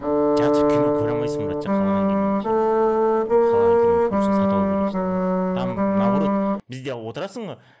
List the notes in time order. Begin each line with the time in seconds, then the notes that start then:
0.00 D3
1.65 G3
2.42 A3
3.28 A#3
4.09 G3
4.92 F#3
5.75 G3